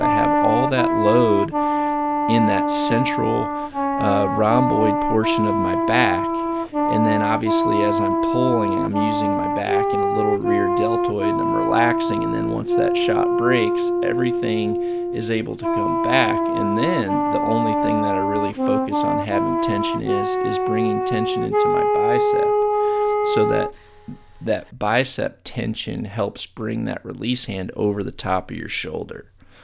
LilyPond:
\new Staff \with { instrumentName = "saxophone" } { \time 4/4 \tempo 4 = 81 d'4 e'4 d'2~ | d'4 cis'4 d'4 e'4~ | e'4 d'4 e'2 | d'4 g'4 f'4 e'4~ |
e'4 f'2.~ | f'4 e'2 d'4~ | d'4 c'8 d'8 e'4 fis'4~ | fis'4 gis'2. | }